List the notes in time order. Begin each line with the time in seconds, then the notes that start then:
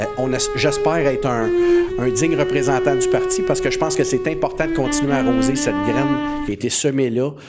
0.01 G#4
1.42 F4
1.88 F#4
4.61 E4
4.84 D4
5.09 C4
5.54 D4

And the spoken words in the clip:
j'espère être un, digne représentant du parti parce que je pense que c'est important de continuer à arroser cette graine qui a été semée là